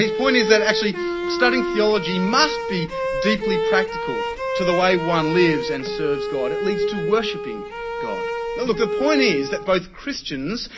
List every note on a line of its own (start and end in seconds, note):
0.00 0.93 A4
0.93 1.90 F4
1.91 2.88 A#4
2.89 3.38 C5
3.40 3.88 A4
3.88 4.36 A#4
4.36 4.82 C5
4.82 5.79 A#4
5.80 7.70 G#4
7.70 8.67 A#4
8.73 9.69 G#4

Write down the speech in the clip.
His point is that actually studying theology must be deeply practical to the way one lives and serves God. It leads to worshipping God. Look, the point is that both Christians